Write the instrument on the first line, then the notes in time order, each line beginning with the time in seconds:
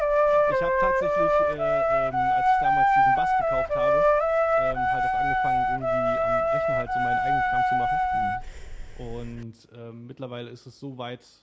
flute
0.00 D5
0.51 C5
1.01 D5
1.57 E5
2.10 F#5
2.63 G5
3.15 F#5
3.41 E5
3.69 D5
4.20 E5
4.73 F#5
5.80 E5
6.85 F#5